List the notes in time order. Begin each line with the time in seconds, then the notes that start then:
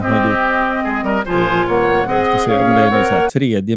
0.00 C4 G4 D#5
0.83 G#3 G#4
1.02 G3 A#4
1.25 F3 F4 C5 G#5
1.66 A#3 C#5 F#5
2.06 C4 G#4 D#5
2.48 C#4 C#5 F5
2.88 C4 A#4 F#5
3.09 A#3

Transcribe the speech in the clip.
har gjort vi ska se, om det är nu så här, tredje